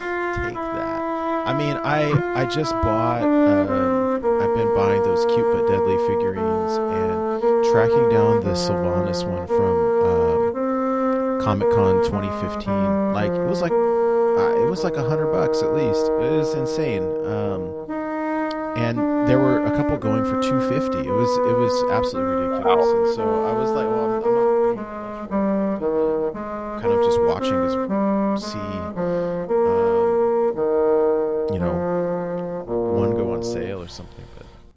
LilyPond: \new Staff \with { instrumentName = "bassoon" } { \time 4/4 \tempo 4 = 57 f'8 e'4. f'8 e'8 d'8 c'8 | ais2 a4 ais4 | f4 ais4 c'4 ais8 gis8 | g8 f8 ais4 dis2~ |
dis4 dis'4 d'4 c'4 | b4 c'8 ais8 a4 ais8 gis8 | g8 dis8 gis8 ais8 c'8 g8 gis8 f8 | ais4 dis4 f4 ais,4 | }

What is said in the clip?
Take that. I mean, I I just bought. Um, I've been buying those cute but deadly figurines and tracking down the Sylvanas one from um, Comic Con 2015. Like it was like uh, it was like a hundred bucks at least. It was insane. Um, and there were a couple going for 250 it was it was absolutely ridiculous. And so i was like well I'm, I'm not paying that much for it one but like kind of just watching to see um you know one go on sale or something. But